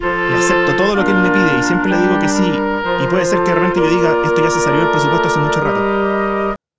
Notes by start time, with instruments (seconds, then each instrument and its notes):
0.00 bassoon F3, clarinet F4, oboe A4, flute C5
0.93 bassoon A#2, clarinet D4, oboe F4, flute A#4
1.88 bassoon G3, oboe G4
2.34 oboe A#4
2.83 bassoon F3, clarinet F4, flute C5
3.31 oboe A4
3.74 bassoon A#3, oboe A#4, flute D5
4.68 bassoon A3
5.60 bassoon G3, clarinet G4, flute D#5